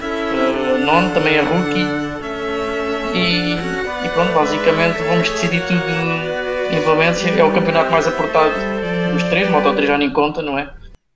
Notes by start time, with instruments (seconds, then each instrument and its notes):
0.00 cello C#4 E4, clarinet A4, violin E5
0.53 cello D4, violin F#5
1.12 cello D3
2.20 cello A3 C#4, violin E5
3.30 cello D4, violin F#5
3.59 cello C#4 F#4
3.85 cello B3 B4, clarinet D5
4.14 cello A3
4.40 cello G#3, violin E5
4.93 cello A3 A4, clarinet C#5
5.23 cello G#4
5.50 cello A#3 F#4, violin F#5
6.05 cello B3, clarinet B4, violin D5
7.17 cello G3 G4
7.70 cello C4, clarinet C5, violin E5
7.99 cello B3
8.24 cello A3 A4
8.55 cello G3
8.81 cello F3, violin D5
9.35 cello G3 G4, clarinet B4